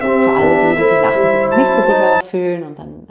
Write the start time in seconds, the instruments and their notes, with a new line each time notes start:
0.00 tuba C4, horn G4, trumpet E5
0.07 trombone C4
0.38 tuba B3, trombone D4
0.76 tuba A3, trombone E4, horn C5
1.14 tuba G3
1.51 tuba F#3, trumpet A5
1.89 trombone D#4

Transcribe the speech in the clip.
für alle die, die sich nach dem Buch noch nicht so sicher fühlen und dann